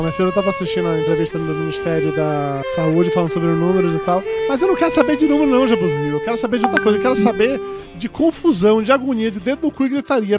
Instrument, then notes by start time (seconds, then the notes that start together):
violin
0.00 C#5
0.64 A4
1.30 G4
2.60 C5
2.93 A4
3.27 G4
4.24 A4
4.57 B4
5.20 A4
6.52 G4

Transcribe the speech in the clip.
Mas cedo eu tava assistindo a entrevista do Ministério da Saúde falando sobre números e tal. Mas eu não quero saber de número não, Jabuz Rio. Eu quero saber de outra coisa. Eu quero saber de confusão, de agonia, de dedo no cu e gritaria.